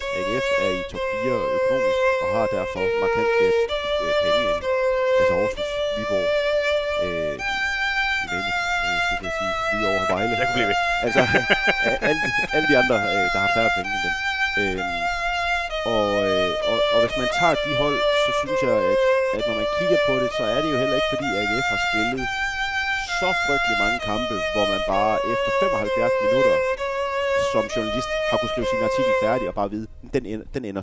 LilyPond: \new Staff \with { instrumentName = "violin" } { \time 4/4 \tempo 4 = 65 cis''4 c''2 ais'4 | d''4 c''4 d''2 | g''4 f''4 e''4 f''4 | g''4 gis''8 g''8 f''4 g''4 |
f''4 dis''4 d''8 dis''16 f''16 d''4 | c''4 d''4 dis''4 f''4 | g''4 f''4 dis''4 cis''4 | c''4 cis''4 dis''4 c''4 | }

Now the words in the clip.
AGF er i top 4 økonomisk, og har derfor markant flere øh, penge end altså Horsens, Viborg, øh, you name it, øh, skulle jeg til at sige, Hvidovre, Vejle. Jeg kunne blive ved. Altså, alle, alle de andre, øh, der har færre penge end dem. Øhm, og, øh, og, og hvis man tager de hold, så synes jeg, at, at når man kigger på det, så er det jo heller ikke, fordi AGF har spillet så frygtelig mange kampe, hvor man bare efter 75 minutter som journalist har kunne skrive sin artikel færdig og bare vide, den ender, den ender